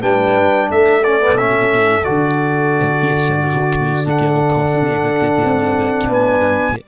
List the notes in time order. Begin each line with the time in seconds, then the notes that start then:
0.00 G3 D4 B4 G5
0.70 A3 A4 E5
1.03 C#4 D5
1.20 B3
1.37 C#4 E5
2.04 D3 F#4 D5
3.41 F#4
4.04 D4 A4 F#5
4.73 D4
5.43 C4
6.07 B3 B4 G#5